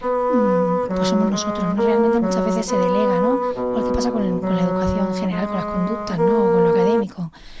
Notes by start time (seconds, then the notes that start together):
0.01 B3
0.88 F#3
1.31 G#3
1.76 A#3
2.21 F#3
2.67 B3
3.54 B2
4.41 F#3
5.30 G#3
6.16 A#3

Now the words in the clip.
mm, pues somos nosotros, ¿no? Realmente muchas veces se delega, ¿no? Igual que pasa con, la educación en general, con las conductas, ¿no? O con lo académico.